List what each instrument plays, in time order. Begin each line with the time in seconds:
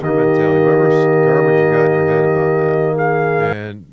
0.00 tuba D#3, trombone A#3, horn G4, trumpet D#5
2.95 horn G#4, trumpet F5